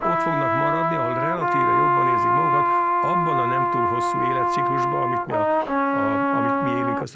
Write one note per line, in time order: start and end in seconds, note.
0.01 1.40 E4
1.40 5.28 F4
5.30 5.66 D#4
5.66 7.04 C#4